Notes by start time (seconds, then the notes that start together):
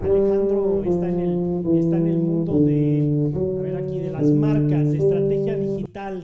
0.01 G3
0.84 F3
1.64 E3
2.50 D3
3.33 F#3
4.17 D3
4.98 G3